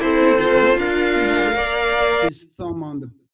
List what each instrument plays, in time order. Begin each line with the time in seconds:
0.00 cello C4, violin E4 C5, viola A4
0.37 violin F4
0.77 cello D4, viola A#4, violin F5
1.54 cello A#3, violin D5